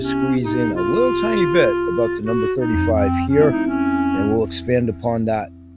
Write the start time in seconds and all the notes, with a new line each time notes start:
0.00 C#4
0.42 D#4
0.74 F4
2.23 F#4
2.57 D#4
2.92 C4
3.28 C#4
3.49 D#4
3.66 C#4